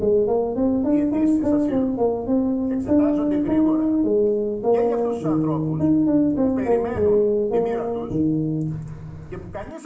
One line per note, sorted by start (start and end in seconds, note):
0.00 0.27 G#3
0.27 0.55 A#3
0.55 0.84 C4
0.84 1.11 D4
1.11 1.40 D#4
1.42 1.70 D4
1.70 1.97 C4
1.97 2.26 A#3
2.26 2.85 C4
2.87 3.46 D4
3.47 4.04 D#4
4.04 4.62 G#3
4.63 5.21 A#3
5.21 5.79 D#3
5.79 6.06 D#4
6.06 6.35 D4
6.36 6.65 C4
6.65 6.94 A#3
6.95 7.50 G#3
7.50 8.09 A#3
8.10 8.68 D#3